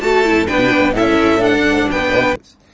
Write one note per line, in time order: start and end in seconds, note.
0.00 0.47 A3
0.00 0.24 F#4
0.00 0.46 A4
0.00 0.47 A5
0.24 0.46 E4
0.46 0.96 B3
0.46 0.93 D4
0.46 0.93 B4
0.46 0.93 G5
0.95 1.40 C#4
0.95 1.41 E4
0.95 1.88 A4
0.95 1.43 E5
1.40 1.86 D4
1.40 2.35 D4
1.40 1.90 F#5
1.91 2.36 B3
1.91 2.36 B4
1.91 2.36 G5